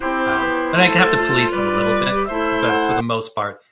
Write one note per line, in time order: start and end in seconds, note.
0.00 0.38 C4
0.00 1.10 E4
0.00 0.75 G4
0.00 1.51 C5
0.38 0.74 B3
0.74 1.50 A3
0.74 1.51 A4
1.15 2.10 F4
1.51 2.29 G3
1.51 2.27 B4
1.51 2.24 D5
2.10 2.29 G4
2.24 3.01 A3
2.24 3.01 E4
2.24 3.01 C5
2.24 2.62 E5
2.66 3.01 F#5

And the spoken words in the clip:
Um, and I have to police it a little bit, but for the most part,